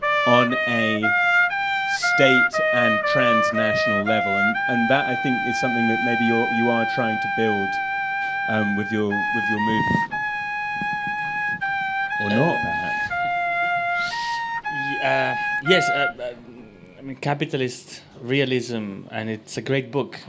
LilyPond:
\new Staff \with { instrumentName = "trumpet" } { \time 4/4 \tempo 4 = 119 d''4 dis''4 f''4 g''4 | f''4 dis''4 d''4 dis''4 | f''4 g''2.~ | g''1~ |
g''2 gis''4 ais''4 | gis''2. g''4 | gis''2 f''2 | ais''4 gis''2 f''4 | }